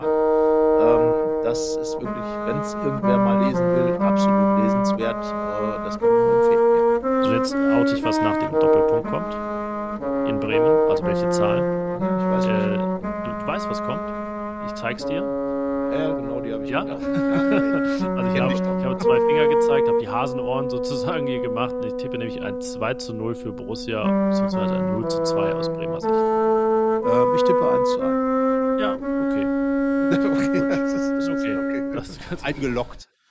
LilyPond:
\new Staff \with { instrumentName = "bassoon" } { \time 4/4 \tempo 4 = 60 dis2 gis4 g8 f8 | g4 gis4 ais4 c'8 cis'8 | dis'8 dis8 gis4 cis8 dis8 f4 | fis4 gis2 cis4~ |
cis4 cis'4 fis4 ais4 | b1 | g8 fis8 e4 a4 b4 | c'4 cis'2. | }